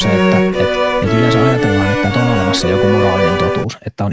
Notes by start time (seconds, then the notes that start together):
0.00 F#3 F#4 A#4 C#5
0.52 B3 B4 D5
1.03 C#4 E4 A4 E5
1.56 D4 F#5
1.81 B4
2.05 A#3 C#4 C#5
2.59 B3 F#4 B4 D5
3.12 G4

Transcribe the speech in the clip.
se, että et, et yleensä ajatellaan, että, että on olemassa joku moraalinen totuus, että on